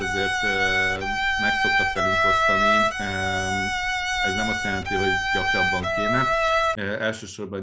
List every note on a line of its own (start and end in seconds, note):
0.00 0.97 F#5
1.00 1.95 G5
1.95 2.91 E5
2.91 4.84 F#5
4.84 5.81 G5
5.83 6.75 E5